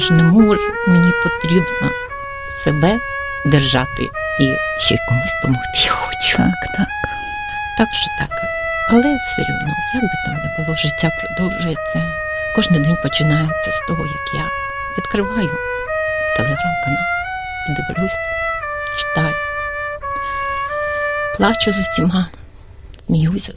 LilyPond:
\new Staff \with { instrumentName = "trumpet" } { \time 4/4 \tempo 4 = 87 fis'8 gis'8 ais'4 b'4 cis''4~ | cis''2 dis''4 e''4 | fis''2 gis''2 | e''4 fis''4 gis''8 fis''8 e''4~ |
e''4 dis''2 e''8 dis''8 | cis''2 b'4 dis''4 | f''4 fis''4 e''4 d''4~ | d''4 cis''4 d''4 e''4 | }